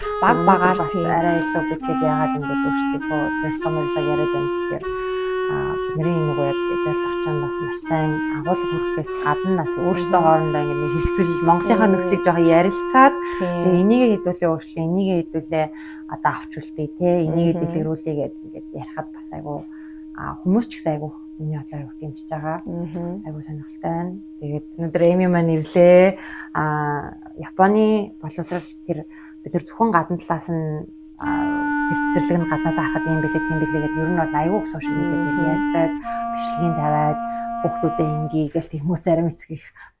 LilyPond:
\new Staff \with { instrumentName = "clarinet" } { \time 4/4 \tempo 4 = 50 gis'4 dis'8 c'8 cis'8 dis'8 f'4 | fis'4 f'4. dis'8 f'8 fis'8 | f'1 | dis'1~ |
dis'1~ | dis'1~ | dis'2 d'4 dis'4~ | dis'4 d'4 ais2 | }